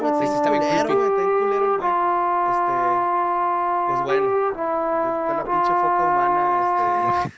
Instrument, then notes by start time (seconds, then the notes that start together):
trombone
0.00 D4
0.88 G4
1.81 F4
4.07 G4
4.53 E4
5.45 F4